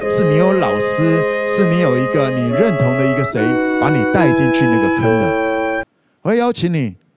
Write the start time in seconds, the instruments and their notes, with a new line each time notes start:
0.00 tuba G#3, clarinet G#4, horn C5, trumpet D#5
2.46 tuba C#4, horn C#5, trumpet E5
3.32 tuba D#4, clarinet F#4, horn B4, trumpet F#5
4.15 tuba E4, clarinet E4, trumpet G#5
5.00 tuba A3, horn C#5, trumpet G5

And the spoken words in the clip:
是你有老师，是你有一个你认同的一个谁把你带进去那个坑的？我要邀请你，